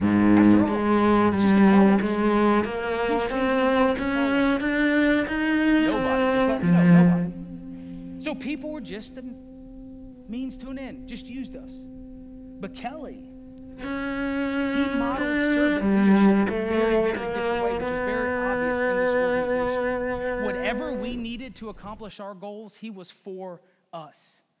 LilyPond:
\new Staff \with { instrumentName = "cello" } { \time 4/4 \tempo 4 = 91 gis,4 gis4 g4 gis4 | ais4 c'4 cis'4 d'4 | dis'4 c'4 f4 c'4~ | c'1~ |
c'1~ | c'4 cis'2 d'4 | g4 a4 ais4 b4~ | b1 | }